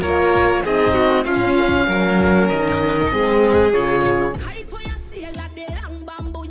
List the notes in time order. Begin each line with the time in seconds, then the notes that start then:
0.00 A#3 F4 A#4 C#5
0.64 C4 D#4 G#4 D#5
0.93 F#4
1.24 C#4 F4 F5
1.87 F#3 A#4
2.48 D#3 D#5
3.09 G#3 C4 G#4
3.72 C#3 F4 C#5